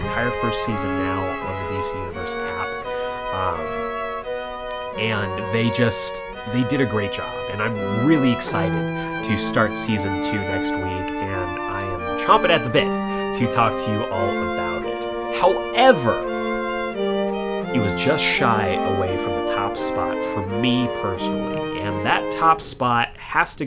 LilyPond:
<<
  \new Staff \with { instrumentName = "violin" } { \time 4/4 \tempo 4 = 85 dis''4 e''2 fis''4 | dis''4 e''4 dis''4 cis''4~ | cis''4 dis''2 e''4 | g''4. fis''16 g''16 fis''4. a''8~ |
a''4 g''4 ais''4 dis''4 | f''4 d''4. dis''8 f''4 | d''8 dis''8 f''4 dis''4 d''4 | c''4 d''4 dis''4 c''4 | }
  \new Staff \with { instrumentName = "flute" } { \time 4/4 c''4 cis''4 b'4 cis''4 | b'4 cis''4 b'4 ais'4~ | ais'4 b'2.~ | b'4 cis''4 a'2 |
d''2. c''4~ | c''4 ais'2 c''4 | ais'4 a'4 g'4 f'4 | g'8 a'8 ais'2~ ais'8 gis'8 | }
  \new Staff \with { instrumentName = "saxophone" } { \time 4/4 gis'2. fis'4~ | fis'1~ | fis'2. b4 | e'2 d'2 |
f'4 d'4 g'2 | f'1 | g'4 c'4 ais8 c'8 d'4 | dis'4 f'4 dis'2 | }
  \new Staff \with { instrumentName = "double bass" } { \time 4/4 gis4 cis'4 gis4 ais4 | b4 ais4 b4 fis4~ | fis4 b2 g8 fis8 | e4 a4 d'2~ |
d'4 ais8 a8 g4 c'4 | a4 ais2 a4 | g4 f4 g8 a8 ais4 | c'4 ais8 gis8 g8 dis8 gis4 | }
>>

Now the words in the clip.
entire first season now on the DC Universe app. Um, and they just they did a great job and i'm really excited to start season two next week and i am chomping at the bit to talk to you all about it however it was just shy away from the top spot for me personally. And that top spot has to